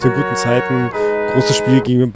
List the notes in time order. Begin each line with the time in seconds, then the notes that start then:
0.00 F#3 F#4 A#4 C#5
0.91 G#3 D#4 G#4 B4